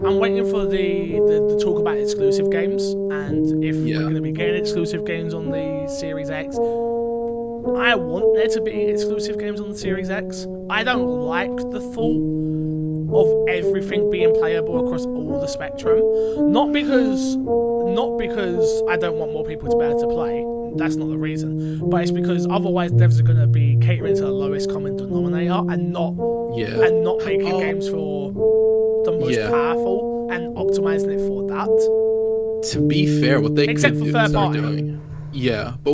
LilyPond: \new Staff \with { instrumentName = "tuba" } { \time 4/4 \tempo 4 = 55 g4 gis4 g4 dis4 | gis4 cis'4 ais4 b8 a8 | gis4 fis4 b4 dis4 | a8 g16 gis16 a8 b8 cis'8 a8 d'8 c'8 |
ais4 a4 ais4 dis4 | f4 ais,4 g4 f4 | ais8 a8 g4 a4 ais4 | g4 a4 d2 | }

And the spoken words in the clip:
I'm waiting for the the, the talk about exclusive games, and if we're going to be getting exclusive games on the Series X, I want there to be exclusive games on the Series X. I don't like the thought of everything being playable across all the spectrum. Not because not because I don't want more people to be able to play. That's not the reason. But it's because otherwise devs are gonna be catering to the lowest common denominator and not Yeah. and not making Oh. games for the most Yeah. powerful and optimizing it for that. to be fair, what they Except for could do, third start party. doing, yeah, but